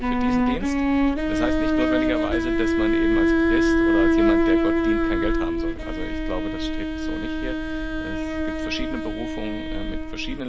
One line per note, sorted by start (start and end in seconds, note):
0.00 0.58 B3
0.61 1.16 C#4
1.16 2.30 D#4
2.30 5.76 E4
5.77 10.38 D#4